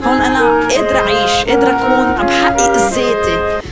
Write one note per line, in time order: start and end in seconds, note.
0.00 0.36 C4
0.00 0.72 D#4
0.00 0.35 G#4
0.00 0.73 G#5
0.35 0.73 A#3
0.35 0.72 A#4
0.72 1.45 G#3
0.72 1.44 G#4
0.72 1.45 C5
0.72 1.07 D#5
1.07 1.43 F5
1.44 1.80 A#3
1.44 1.81 C#4
1.44 2.19 A#4
1.44 2.18 F#5
1.80 2.16 C4
1.80 2.15 D#4
2.15 2.89 C#4
2.15 2.51 F4
2.15 2.54 G#4
2.15 2.90 F5
2.54 2.91 G4
2.54 2.90 A#4
2.90 3.61 G#3
2.90 3.61 G#4
2.90 3.61 C5
2.90 3.61 D#5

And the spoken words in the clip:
هون أنا قادرة أعيش قادرة أكون عم بحقق ذاتي.